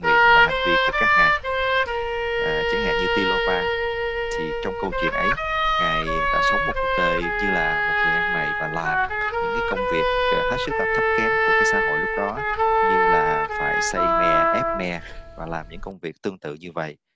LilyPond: \new Staff \with { instrumentName = "oboe" } { \time 4/4 \tempo 4 = 129 ais'4 c''4 d''4 c''4 | ais'1~ | ais'2~ ais'8 c''8 cis''8 dis''8~ | dis''4 cis''4. c''4 gis'8~ |
gis'2. fis'8 gis'8 | ais'4 b'2 a'4~ | a'2~ a'8 gis'8 a'4~ | a'4 gis'4 e'2 | }